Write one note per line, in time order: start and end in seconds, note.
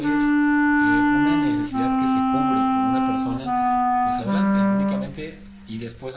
0.00 1.69 D4
1.70 3.39 C4
3.43 4.22 B3
4.22 5.07 G3